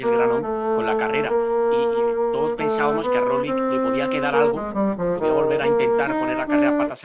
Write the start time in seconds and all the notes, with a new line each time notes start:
0.02 A#3
0.42 A3
1.27 A#3
2.58 A3
3.01 B3
3.46 C4
4.31 A#3
4.55 G#3
4.73 G3
4.97 F3
5.18 D#3
5.61 A#3
6.06 D#4
6.47 D4